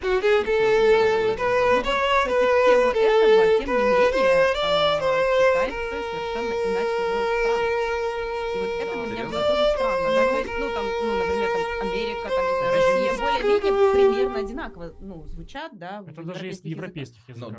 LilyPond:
\new Staff \with { instrumentName = "violin" } { \time 4/4 \tempo 4 = 132 fis'8 gis'8 a'2 b'4 | cis''4 b'4. a'4. | b'4 c''4 d''4 c''4~ | c''8 ais'2.~ ais'8~ |
ais'1~ | ais'8 d''4 c''4. ais'4~ | ais'2. c''4~ | c''4 ais'8 gis'8 g'2 | }